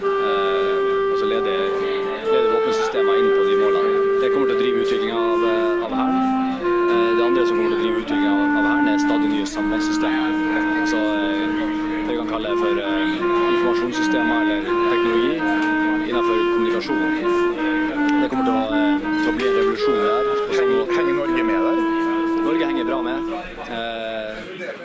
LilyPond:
\new Staff \with { instrumentName = "clarinet" } { \time 4/4 \tempo 4 = 82 g'2. a'4 | g'2. f'4 | c'4 f'2 d'4~ | d'4 dis'2.~ |
dis'4 f'8 dis'8 f'4 dis'4 | f'4 dis'4 f'4 dis'8 f'8 | dis'8 d'8 c'8 d'8 dis'8 g'8 gis'4 | g'8 f'8 e'2. | }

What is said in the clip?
Eh, altså lede, lede våpensystemer inn på de målene. Det kommer til å drive utviklinga av, eh, av Hæren. Eh, det andre som kommer til å drive utviklinga av, av Hæren, er stadig nye sambandssystemer. Så det vi kan kalle for informasjonssystemer eller teknologi innenfor kommunikasjon. Det kommer til å, eh, til å bli en revolusjon der. på sånn Henger, måte. henger Norge med der? Norge henger bra med. Eh,